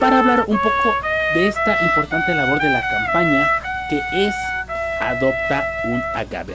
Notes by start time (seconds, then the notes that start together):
0.00 A4
0.51 C#5
1.02 D#5
1.54 E5
2.10 F#5
2.59 G5
2.83 F#5
3.07 E5
3.63 F#5
4.67 E5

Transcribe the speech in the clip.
para hablar un poco de esta importante labor de la campaña que es Adopta un agave.